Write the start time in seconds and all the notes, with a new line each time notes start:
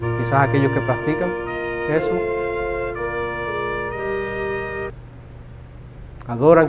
0.00 A#2 F4 A#4 D5
1.00 A#3
1.45 D#5
1.94 A3 C5 F5
2.94 A#3 A#4 D5
3.45 G#3
3.90 G3 G4 D#5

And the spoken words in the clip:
quizás aquellos que practican eso. Adoran